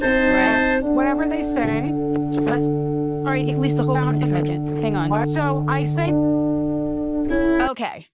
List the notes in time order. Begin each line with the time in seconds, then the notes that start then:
0.00 C4 D#4 C5 A5
0.79 D4 A4 F#5
1.64 D3
6.06 D4
7.29 C#4 E4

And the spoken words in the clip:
Right. And whatever they say. Sorry, Lisa, hold on a second. Hang on. So I think. Okay.